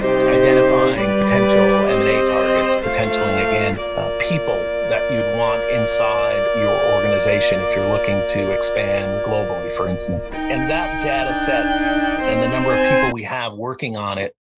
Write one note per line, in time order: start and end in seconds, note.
0.00 0.96 C3
0.00 0.94 D#4
0.00 0.95 G4
0.00 0.94 C5
0.96 1.88 G3
0.96 2.80 G4
0.96 1.88 B4
0.96 1.88 D5
1.88 2.81 C4
1.88 3.74 C5
1.88 2.81 D#5
2.80 3.75 A3
2.80 10.30 F4
2.80 3.75 F5
3.74 10.32 A#3
3.74 12.18 A#4
3.74 10.31 D5
10.31 13.12 D#4
10.31 11.26 D#4
10.31 12.66 G5
11.26 12.20 D4
12.18 13.12 C4
12.18 13.12 C5
12.69 13.12 G#5